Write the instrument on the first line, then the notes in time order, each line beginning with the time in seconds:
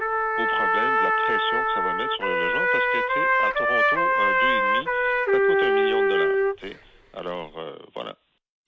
trumpet
0.00 A4
2.21 B4
3.08 C5
3.54 D5
3.96 C5
4.86 B4
5.27 G4